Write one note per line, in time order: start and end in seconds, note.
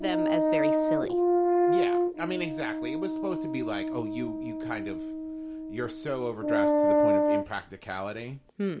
0.00 1.07 D#4
1.08 2.14 F4
2.14 6.40 D#4
6.40 7.48 D4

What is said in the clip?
them as very silly. Yeah, I mean exactly. It was supposed to be like, oh, you you kind of you're so overdressed to the point of impracticality.